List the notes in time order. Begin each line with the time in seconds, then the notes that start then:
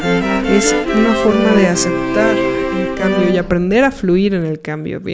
0.00 F3 C4 A4 F5
0.20 G3 A#4 E5
0.42 A3 A4 F5
0.63 B3 D4
0.83 C4 E4 G4 E5
0.99 F4
1.07 G4 C5
1.28 G3 B4 D5
1.50 F4
1.69 C3 E4 G4 C5
2.57 C4
2.96 G3 B3 D5